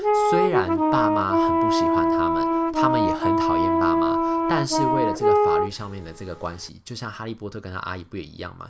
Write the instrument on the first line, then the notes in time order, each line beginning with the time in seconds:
saxophone
0.00 G#4
0.49 F#4
0.64 E4
0.75 D#4
1.25 E4
2.71 D#4
3.17 E4
4.67 D#4
5.19 G#4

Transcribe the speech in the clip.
虽然爸妈很不喜欢他们，他们也很讨厌爸妈，但是为了这个法律上面的这个关系，就像哈利波特跟他阿姨不也一样嘛？